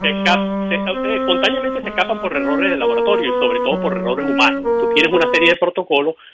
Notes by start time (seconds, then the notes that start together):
0.00 G3
0.91 C4
1.82 G#3
2.31 C#4
2.80 A#3
3.24 B3
3.69 F#3
4.15 C#4
4.63 A#3
5.10 B3